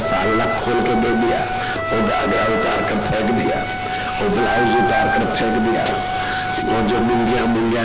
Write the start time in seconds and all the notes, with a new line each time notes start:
0.00 E5
0.59 F#5
1.74 E5
2.88 F#5
4.35 G5
5.22 F#5